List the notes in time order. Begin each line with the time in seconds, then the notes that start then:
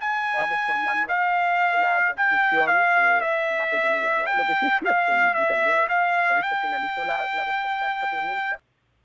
0.00 G#5
1.08 F5
2.17 G5
2.67 F5
3.20 E5
4.26 G5
4.85 F5
5.34 E5
5.88 F5
6.42 G5